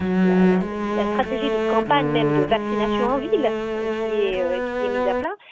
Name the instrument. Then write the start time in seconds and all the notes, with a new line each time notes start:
cello
0.00 F#3
0.61 G#3
1.24 A3
1.87 D3
2.48 G#3
3.10 A3
4.34 B3